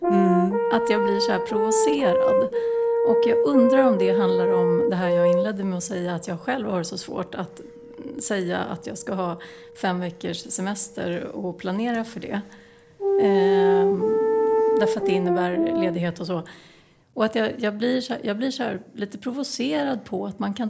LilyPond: \new Staff \with { instrumentName = "horn" } { \time 4/4 \tempo 4 = 120 f'4 ais'2 a'4 | c''4 ais'2 c''4 | ais'2 c''4 ais'4~ | ais'1~ |
ais'1~ | ais'1~ | ais'2 g'2 | a'2 g'8 f'8 e'4 | }